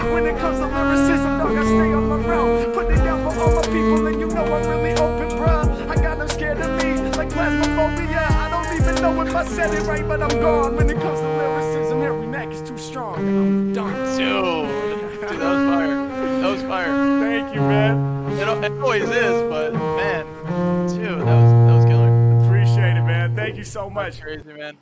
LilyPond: \new Staff \with { instrumentName = "double bass" } { \time 4/4 \tempo 4 = 82 ais8 c'8 cis'4 a4 ais4 | c'8 ais8 a4 ais2~ | ais4 c'4 d'4 dis'4 | c'4 gis4 ais4 dis4~ |
dis2 g4 c'4 | gis4 cis'4 c'4 cis'4 | cis4 gis4 ais4 dis4 | f4 ais,2. | }